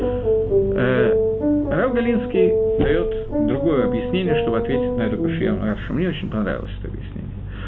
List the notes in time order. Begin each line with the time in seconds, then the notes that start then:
0.00 B3
0.23 A3
0.49 G3
0.95 A3
1.40 D4
1.64 C#4
1.87 B3
2.33 A3
3.31 D4
3.53 C#4
3.75 B3
4.26 A#3
4.70 B3
5.16 E3
5.40 F#3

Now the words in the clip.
Э, Рав Галинский дает другое объяснение, чтобы ответить на эту Рашу. Мне очень понравилось это объяснение.